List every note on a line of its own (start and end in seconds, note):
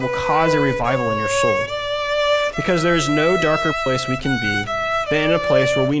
0.00 0.83 B4
0.85 1.67 C#5
1.67 2.52 D5
2.52 4.21 E5
4.23 4.65 F#5
4.66 5.06 E5
5.06 5.90 D5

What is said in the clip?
will cause a revival in your soul. Because there is no darker place we can be than in a place where we